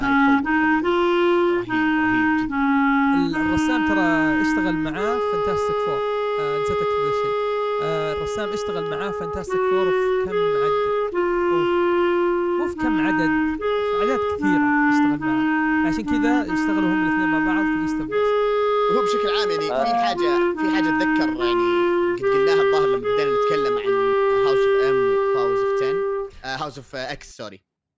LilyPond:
\new Staff \with { instrumentName = "clarinet" } { \time 4/4 \tempo 4 = 73 cis'8 dis'8 f'4 dis'4 cis'4 | dis'2 gis'2~ | gis'2.~ gis'8 fis'8~ | fis'8 gis'4 f'2 dis'8~ |
dis'8 gis'4 d'4 dis'4 d'8 | dis'2 gis'2 | ais8 f'8 dis'4 f'4 g'4 | gis'4 g'2. | }